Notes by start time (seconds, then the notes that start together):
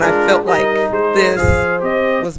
0.00 G#3 D4 F4 A#4
0.44 G3 D#4 A#4 D#5
0.90 G#3 G#4 C5
1.14 A#4
1.35 F3 G#4 C5 F5
1.80 C4 G4 D#5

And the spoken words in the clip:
I felt like this was